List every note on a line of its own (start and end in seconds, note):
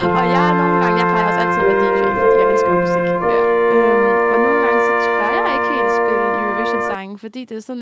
0.00 1.58 F3
0.00 6.95 F4
0.00 1.57 A4
0.00 3.20 C5
1.57 2.13 G3
1.57 2.11 A#4
2.16 2.67 A3
2.16 3.21 C5
2.67 3.20 F3
3.20 6.95 A#3
3.20 6.95 A#4
3.20 6.95 D5